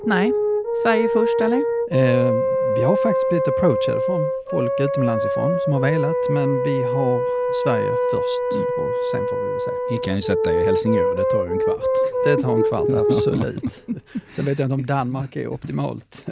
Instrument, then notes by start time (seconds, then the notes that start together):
horn
0.00 G#4
0.64 A#4
1.90 C5
4.46 C#5
5.73 B4
10.20 A4
10.84 B4
11.14 C5
11.47 A4
11.80 C5
12.11 B4
12.44 A4
12.75 G#4